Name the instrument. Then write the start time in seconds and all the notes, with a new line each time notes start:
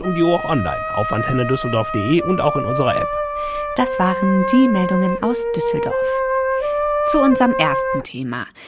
flute
0.02 D#5
2.17 D5
3.76 C5
5.19 A#4
5.90 C5
6.61 D5
7.30 C5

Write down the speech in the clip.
um die Uhr auch online auf antennedüsseldorf.de und auch in unserer App. Das waren die Meldungen aus Düsseldorf. Zu unserem ersten Thema.